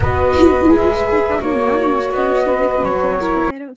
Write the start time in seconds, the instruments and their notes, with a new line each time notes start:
0.00 double bass B3, viola F#4, saxophone B4, flute D#5
0.68 double bass G#3, viola G#4
0.75 flute E5
1.38 double bass A#3, viola F#4, flute C#5, saxophone C#5
2.11 double bass B3, flute D#5
2.44 saxophone B4
2.82 double bass F#3, flute C#5
3.17 viola E4, saxophone A#4